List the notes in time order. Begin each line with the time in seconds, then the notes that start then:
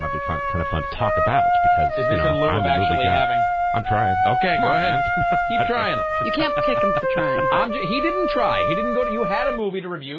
0.00 C#5
0.97 D#5
1.30 F5
1.89 D#5
2.57 F5
3.83 F#5
4.45 F5
5.73 D#5
6.37 D5
7.02 C5
7.68 D5